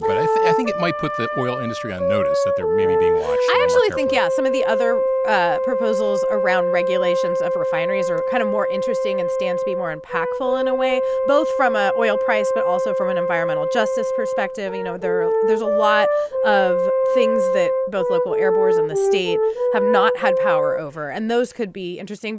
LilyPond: \new Staff \with { instrumentName = "horn" } { \time 4/4 \tempo 4 = 92 a'4 d''2 cis''4 | a'4 b'4 c''2~ | c''1~ | c''2.~ c''8 b'8 |
c''1~ | c''2~ c''8 ais'8 a'4 | d''4 c''2~ c''8 b'8 | a'4 g'8 a'8 b'4 c''4 | }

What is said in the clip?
But I, th- I think it might put the oil industry on notice that they're maybe right. being watched. I actually think yeah, some of the other uh, proposals around regulations of refineries are kind of more interesting and stand to be more impactful in a way, both from an oil price but also from an environmental justice perspective. You know, there there's a lot of things that both local air boards and the state have not had power over, and those could be interesting.